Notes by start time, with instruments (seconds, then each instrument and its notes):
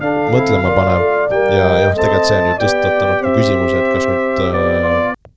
0.00 tuba D4, trombone D4, horn A4, trumpet F5
0.31 tuba C4, trombone E4
0.65 tuba A#3, trombone F4, horn D5
0.97 tuba A3
1.29 tuba G3, trombone A#3, trumpet G5
1.61 horn D#5
1.93 tuba A3, trombone C4, trumpet A5
2.57 tuba B3, trombone G4, horn D5, trumpet G5
3.20 tuba C4, horn C5, trumpet E5
4.51 tuba B3, horn D5, trumpet D5
4.82 trombone F4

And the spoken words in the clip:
mõtlema panev. Ja, ja noh, tegelikult see on ju tõstatanud ka küsimuse, et kas nüüd äh,